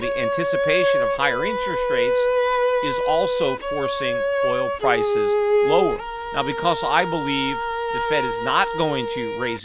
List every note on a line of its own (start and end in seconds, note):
0.00 1.19 C#5
1.19 3.59 B4
3.61 4.80 C#5
4.80 5.98 G#4
5.98 9.58 A#4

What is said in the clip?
the anticipation of higher interest rates is also forcing oil prices lower. Now, because I believe the Fed is not going to raise